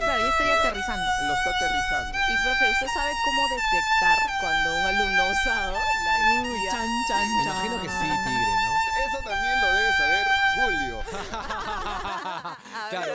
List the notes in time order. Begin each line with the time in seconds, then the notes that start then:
0.00 E5
0.74 F#5
2.12 G5
2.86 A#5
3.57 A5
4.27 G5
5.74 A5
6.43 A#5
7.86 A5
9.29 G5